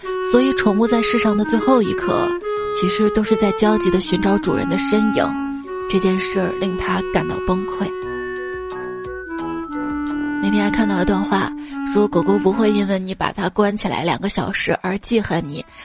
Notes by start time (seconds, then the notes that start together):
0.02 F#4
0.82 G#4
1.42 D#4
1.59 G#4
1.81 F#4
1.99 F4
2.40 G#4
3.24 A4
3.62 F4
4.02 D#4
4.43 C#4
5.64 F#4
9.26 E4
9.67 D4
11.68 C#4
12.08 D4
12.46 C#4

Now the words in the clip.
所以宠物在世上的最后一刻，其实都是在焦急的寻找主人的身影。这件事令他感到崩溃。那天还看到一段话，说狗狗不会因为你把它关起来两个小时而记恨你，